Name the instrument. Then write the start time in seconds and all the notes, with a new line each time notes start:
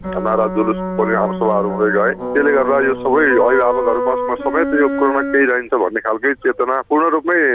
bassoon
0.02 F#3
2.17 B2
3.27 B3
4.38 C#4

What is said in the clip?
नारा जुलुस पनि आमसभाहरू हुँदै गए। त्यसले गर्दा यो सबै अभिभावकहरूमा समेत यो कोरोना केही रहन्छ भन्ने खालकै चेतना पूर्ण रूपमै